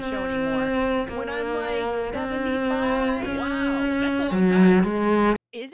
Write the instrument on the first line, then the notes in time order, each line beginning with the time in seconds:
cello
0.00 C4
1.08 A#3
2.13 C4
3.25 C#4
4.30 F#3
4.83 G#3